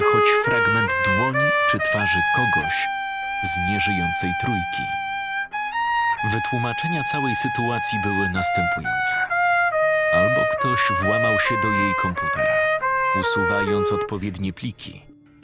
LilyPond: \new Staff \with { instrumentName = "trumpet" } { \time 4/4 \tempo 4 = 136 gis'4 ais'4 c''4 d''4 | dis''8 gis''4. g''2~ | g''1~ | g''8 gis''8 ais''4 gis''2~ |
gis''2. f''4 | fis''4 f''4 dis''2 | cis''4 dis''4 c''4. cis''8 | dis''4 c''4 ais'4 gis'4 | }